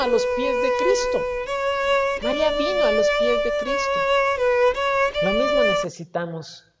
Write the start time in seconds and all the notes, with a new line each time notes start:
0.00 B4
1.46 C#5
2.22 D5
3.65 C#5
4.37 B4
4.74 C#5
5.14 D5